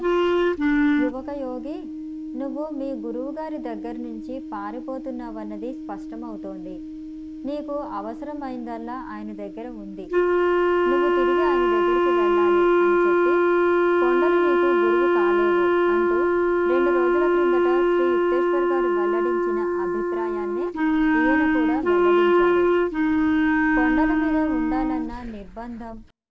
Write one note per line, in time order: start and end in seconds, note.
0.00 0.55 F4
0.57 1.10 D4
1.10 10.10 D#4
10.10 20.73 F4
20.74 21.82 D#4
21.82 22.90 F4
22.90 25.09 D#4